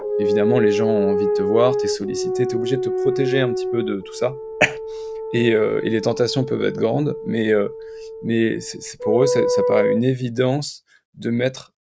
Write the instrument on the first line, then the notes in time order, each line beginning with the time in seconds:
horn
0.00 G#4
2.00 F#4
3.99 A4
9.00 B4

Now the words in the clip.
évidemment, les gens ont envie de te voir, tu es sollicité, tu es obligé de te protéger un petit peu de tout ça. Et, et les tentations peuvent être grandes, mais, mais c'est pour eux, ça, paraît une évidence de mettre